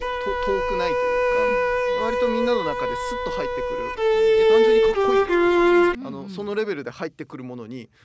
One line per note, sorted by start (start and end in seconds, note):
0.00 3.96 B4
3.96 4.95 A4
4.95 5.27 G4
5.28 5.94 F4